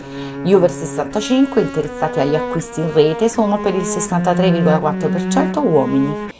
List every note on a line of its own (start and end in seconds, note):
0.00 1.11 C#3
1.11 1.85 C#4
1.85 2.59 B3
2.59 3.33 A#3
3.35 4.09 G#3
4.10 4.82 F3
4.82 5.55 F#3
5.55 6.29 G#3